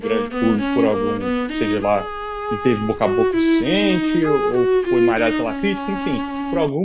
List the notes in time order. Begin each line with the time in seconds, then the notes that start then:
0.02 A#3
0.31 B3
0.58 C#4
0.90 A#3
1.21 B3
1.49 D#4
1.81 G#4
3.03 F#4
3.33 E4
3.63 D#4
4.23 G#4
4.53 F#4
4.85 F4
5.17 D#4
5.45 C#4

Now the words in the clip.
grande público por algum, seja lá não teve boca a boca o suficiente, ou foi malhado pela crítica, enfim, por algum